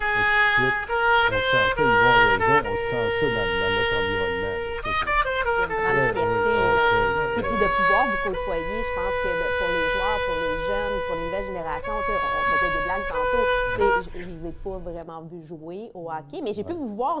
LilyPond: \new Staff \with { instrumentName = "oboe" } { \time 4/4 \tempo 4 = 137 gis'2 ais'4 c''4 | ais'4. a'8 ais'2~ | ais'2. dis''8 d''8 | c''8 ais'8 a'4 ais'2~ |
ais'4 cis''2 b'4~ | b'1~ | b'2. cis''4~ | cis''2 b'4. ais'8 | }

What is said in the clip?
ainsi de suite, on sent ça, ils vont en ben raison, on sent ça dans, dans notre environnement. Ça, c'est il y a une grande fierté. Oh, là. puis, puis, de pouvoir vous côtoyer, je pense que pour les joueurs, pour les jeunes, pour les nouvelles générations, on, on faisait des blagues tantôt. Je ne vous ai pas vraiment vu jouer au hockey, mais j'ai pu vous voir